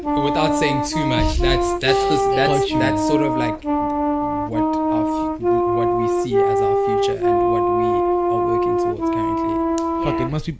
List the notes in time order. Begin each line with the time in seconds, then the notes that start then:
0.00 D4
0.89 D#4
1.34 F4
1.80 G4
2.67 D#4
3.60 D4
4.49 D#4
5.37 F4
6.27 G4
7.16 F4
8.94 E4